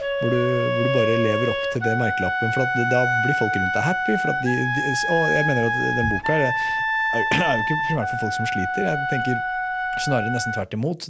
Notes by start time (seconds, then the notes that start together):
0.00 C#5
1.80 F#5
4.44 G#5
6.22 A5
7.98 F#5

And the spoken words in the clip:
Hvor du, hvor du, bare lever opp til det merkelappen. For det, da blir folk rundt deg happy. For de, de, og jeg mener at den boka er, er, jo ikke primært for folk som sliter. Jeg tenker snarere nesten tvert imot.